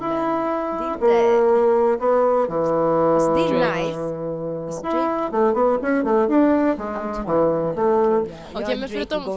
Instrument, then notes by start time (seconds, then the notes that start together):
bassoon
0.00 E4
1.00 A#3
1.99 B3
2.48 E3
4.82 E4
5.31 A3
5.53 B3
5.81 C#4
6.04 A3
6.27 D4
6.77 G#3
7.25 E3
7.75 A3